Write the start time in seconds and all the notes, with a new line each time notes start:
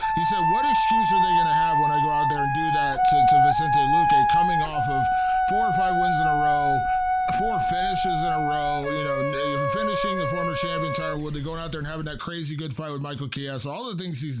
0.00 A5
2.35 G#5
2.96 F#5
3.50 G#5
4.72 F#5
8.82 C#5